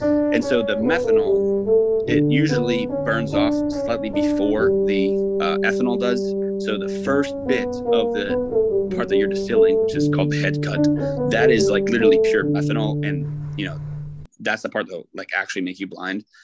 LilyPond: \new Staff \with { instrumentName = "tuba" } { \time 4/4 \tempo 4 = 145 d'4 cis'4 b8 a8 g4 | a4 d4 b4 cis'4 | d'4 cis'4 d'4 g4~ | g1~ |
g4 cis'4 b4 ais4 | b8 a8 g8 fis8 g4 a4 | d2 d'8 cis'8 b8 a8 | g4 a4 d2 | }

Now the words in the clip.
And so the methanol, it usually burns off slightly before the uh, ethanol does. So the first bit of the part that you're distilling, which is called the head cut, that is like literally pure methanol, and you know that's the part that will, like actually make you blind.